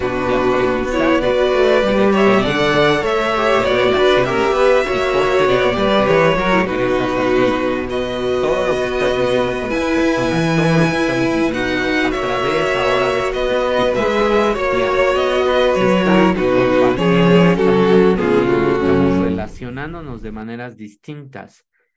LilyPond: <<
  \new Staff \with { instrumentName = "violin" } { \time 4/4 \tempo 4 = 99 b'4. cis''8 d''4. e''8 | fis''4 e''4 d''4 e''4~ | e''4 d''4 cis''4 b'4~ | b'4 dis''2. |
gis''2. fis''4 | e''2 dis''4 e''4 | cis''4 dis''4 cis''4 b'4 | cis''4 a'4 gis'8 fis'4. | }
  \new Staff \with { instrumentName = "violin" } { \time 4/4 fis'2 b'4. cis''8 | d''4 cis''4. b'8 ais'8 b'8 | cis''4. b'4 ais'8 fis'4~ | fis'4 b'2.~ |
b'1 | cis''2 b'2 | cis''4. b'4 ais'8 fis'4 | gis'4 fis'4 f'4 cis'4 | }
  \new Staff \with { instrumentName = "viola" } { \time 4/4 d'4. e'8 fis'4 g'4 | a'4. g'8 fis'4 g'4 | fis'4. g'4 fis'16 e'16 dis'4~ | dis'4 fis'2. |
e'2. fis'4~ | fis'2. gis'4 | fis'2~ fis'8 e'8 dis'4 | cis'2 b8 a4. | }
  \new Staff \with { instrumentName = "cello" } { \time 4/4 b,4 b4. a8 g4 | d4 a4 b8 d'8 cis'8 b8 | ais4 b8 g8 e8 fis8 b,4~ | b,2 b2 |
e'4 e4 e'4 dis'4 | ais2 b4 gis4 | ais4 b4 fis4 b,4 | f4 fis4 cis4 fis,4 | }
>>